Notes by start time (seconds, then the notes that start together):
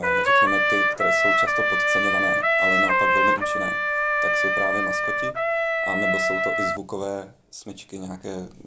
0.02 B4
0.25 C#5
0.46 D5
0.99 E5
1.46 D5
2.42 E5
2.89 C5
3.40 D5
5.35 E5